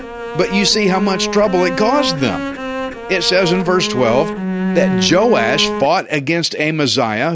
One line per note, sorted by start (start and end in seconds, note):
0.00 0.71 A#3
0.71 1.44 G#3
1.45 2.18 C4
2.18 2.55 C#4
2.55 2.92 C4
2.92 3.65 A#3
3.65 4.36 G#3
4.36 5.10 F#3
5.11 5.84 G#3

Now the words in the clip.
But you see how much trouble it caused them. It says in verse 12 that Joash fought against Amaziah.